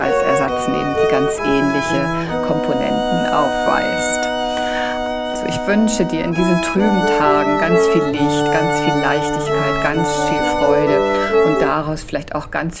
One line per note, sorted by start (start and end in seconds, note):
0.00 0.46 A#3
0.00 1.35 F#4
0.00 0.47 C#5
0.46 0.92 B3
0.46 7.67 B4
0.46 1.37 D#5
0.94 1.38 A3
1.36 1.58 G#3
1.36 2.26 E4
1.36 2.27 G#5
1.58 1.80 F#3
1.86 2.29 E3
2.27 6.35 B3
2.27 6.34 D#4
2.27 6.31 F#5
6.31 6.78 E4
6.31 6.74 E4
6.31 6.76 G#5
6.74 6.97 B3
6.74 7.68 D4
6.74 7.23 F#5
7.00 7.23 A3
7.23 7.66 G3
7.23 8.12 E5
7.66 8.11 A3
7.66 8.13 C#4
7.66 10.38 A4
8.12 9.47 D3
8.12 9.49 D4
8.12 9.45 F#5
9.45 9.92 A3
9.45 9.94 C#4
9.45 9.91 E5
9.93 11.29 D4
9.93 10.14 D4
9.93 10.84 F#5
10.14 10.37 C#4
10.40 10.62 B3
10.40 11.30 B4
10.64 10.86 A3
10.86 11.28 G3
10.86 11.76 E5
11.28 11.73 A3
11.28 11.74 C#4
11.28 11.52 A4
11.52 11.75 G4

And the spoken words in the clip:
als Ersatz nehmen, die ganz ähnliche Komponenten aufweist. Also ich wünsche dir in diesen trüben Tagen ganz viel Licht, ganz viel Leichtigkeit, ganz viel Freude und daraus vielleicht auch ganz